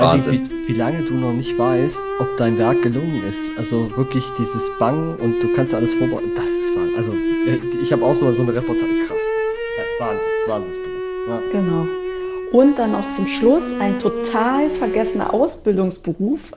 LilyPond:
\new Staff \with { instrumentName = "viola" } { \time 4/4 \tempo 4 = 124 c'4 e'2 f'4 | g'4 f'4 dis'2 | g'2~ g'8. f'4 e'16~ | e'8. f'2 e'4 f'16~ |
f'4.~ f'16 e'4 a'4 ais'16~ | ais'8. a'4 fis'2~ fis'16~ | fis'2 cis'2 | b4 ais4 fis2 | }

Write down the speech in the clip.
allen Wahnsinn. Dingen wie, wie lange du noch nicht weißt, ob dein Werk gelungen ist. Also wirklich dieses Bangen und du kannst alles vorbereiten. Das ist Wahnsinn. Also äh, ich habe auch so, so eine Reportage. Krass. Äh, Wahnsinn. Wahnsinnsberuf. Ja. Genau. Und dann noch zum Schluss ein total vergessener Ausbildungsberuf,